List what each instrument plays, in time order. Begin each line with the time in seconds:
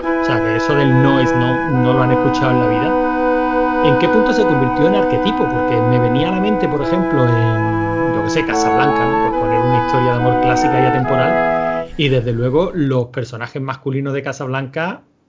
0.00 bassoon E4, clarinet E4, oboe B4, flute G#5
0.87 bassoon E3
1.71 bassoon B3, clarinet D#4, flute F#5
6.79 clarinet E4, bassoon E4, flute G#5
7.61 bassoon E3
8.47 bassoon A3, oboe C#5, flute F#5
8.89 flute G#5
9.11 flute A5
9.30 bassoon B3, oboe B4, flute G#5
10.13 bassoon B2, clarinet D#4, flute F#5
10.60 oboe A4
10.99 bassoon E3, clarinet B3, oboe G#4, flute E5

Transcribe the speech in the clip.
O sea, que eso del no es no, no lo han escuchado en la vida. ¿En qué punto se convirtió en arquetipo? Porque me venía a la mente, por ejemplo, en, yo que sé, Casablanca, ¿no? Por poner una historia de amor clásica y atemporal. Y desde luego, los personajes masculinos de Casablanca